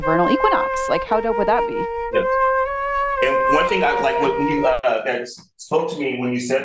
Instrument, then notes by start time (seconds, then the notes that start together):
flute
0.01 C5
1.08 A#4
2.12 C5
2.65 C#5
3.17 C5
3.68 A#4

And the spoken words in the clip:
vernal equinox. Like how dope would that be? Yes. And one thing I like when you uh, that spoke to me when you said